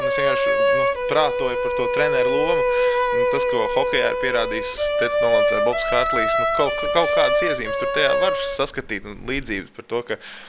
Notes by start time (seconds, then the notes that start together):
0.00 C#5
0.94 B4
4.77 D5
5.71 E5
6.65 D5
7.65 C#5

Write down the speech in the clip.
Un es vienkārši nu, prātoju par to treneru lomu. Un tas, ko hokejā ir pierādījis Tets Nolans vai Bobs Hārtlīs, nu, kaut, kaut kādas iezīmes tur tajā var saskatīt līdzības par to, ka